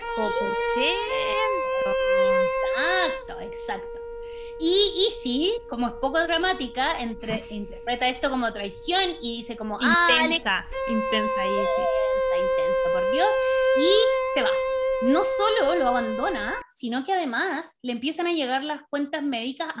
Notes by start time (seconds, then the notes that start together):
0.00 A#4
1.07 C5
3.21 A#4
10.71 C5